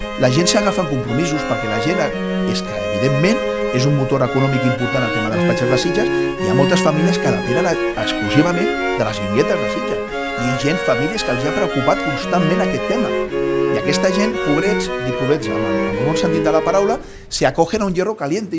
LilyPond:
<<
  \new Staff \with { instrumentName = "violin" } { \time 4/4 \tempo 4 = 113 dis''2 f''2 | dis''1 | f''4 fis''4 gis''2 | ais''4 gis''2 fis''4 |
f''4 dis''2 f''4 | fis''4 gis''8 fis''8 f''4 dis''4~ | dis''4 cis''2 fis''4 | dis''4 cis''4 b'4 ais'4 | }
  \new Staff \with { instrumentName = "violin" } { \time 4/4 c''2 cis''2~ | cis''4 c''2. | cis''8 c''8 cis''4 c''4 cis''4~ | cis''2 c''8 cis''8 dis''8 c''8 |
gis'8 ais'8 c''2 cis''4~ | cis''4 dis''4. cis''4. | c''4 gis'4 ais'8 b'8 cis''8 ais'8 | b'4 ais'4. gis'4 g'8 | }
  \new Staff \with { instrumentName = "viola" } { \time 4/4 gis'2. ais'4~ | ais'4 gis'2.~ | gis'4 cis'8 dis'8 f'8 fis'8 f'4 | fis'4 gis'4 fis'8 f'8 dis'4 |
f'8 fis'8 gis'2. | ais'4 gis'4. ais'16 b'16 ais'4 | gis'8 fis'8 f'4 fis'2~ | fis'4 e'4 dis'2 | }
  \new Staff \with { instrumentName = "cello" } { \time 4/4 gis2 cis'8 c'8 ais8 gis8 | fis4 gis2. | cis'4 ais4 f8 dis8 cis4 | fis4 f8 fis8 gis8 ais8 c'8 gis8 |
cis'4 gis2 cis'8 c'8 | ais4 c'4 cis'4 fis4 | gis4 cis4 fis8 gis8 ais8 fis8 | b8 ais8 gis8 g8 gis8 gis,8 dis4 | }
>>